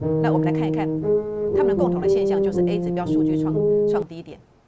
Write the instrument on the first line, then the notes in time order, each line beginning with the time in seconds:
tuba
0.00 D#3
1.02 G#3
1.53 G3
1.76 F3
2.02 G3
2.54 F3
3.05 D#3
3.53 G#3